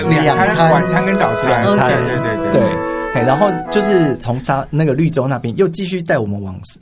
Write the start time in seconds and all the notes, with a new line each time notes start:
0.00 A#3 F#4 C#5 F#5
0.52 B3 B4 D#5
1.04 E3 G#4 E5
1.28 G#3
1.54 B3 F#4 D#5
1.83 A3
2.06 G#3 E4 E5
2.35 E3
2.58 B3 A4 C#5
3.10 B2 D#4 F#5
3.62 E3 B3 G#4 E5